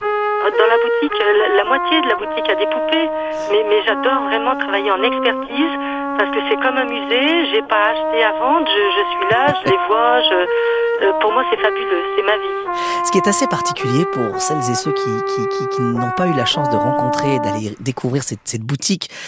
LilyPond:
\new Staff \with { instrumentName = "trombone" } { \time 4/4 \tempo 4 = 109 gis'4 ais'4 gis'8 fis'8 f'4 | dis'2. cis'4~ | cis'4 c'4 cis'2~ | cis'2 dis'2 |
f'4 fis'8 f'8 dis'4 ais'4 | dis'8 f'8 g'2 f'4~ | f'4 g'4 fis'4 g'4~ | g'4 fis'4 d'2 | }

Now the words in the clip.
Dans la boutique, la, moitié de la boutique a des poupées, mais j'adore vraiment travailler en expertise parce que c'est comme un musée. J'ai pas acheté à vendre, je, je suis là, je les vois, je, euh, pour moi, c'est fabuleux, c'est ma vie. Ce qui est assez particulier pour celles et ceux qui, qui, qui, qui n'ont pas eu la chance de rencontrer, d'aller découvrir cette, cette boutique,